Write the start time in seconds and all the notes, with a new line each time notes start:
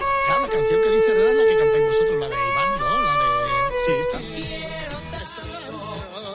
0.00 C#5
0.47 A4
2.31 C#5
2.78 D5
3.47 C#5
3.69 B4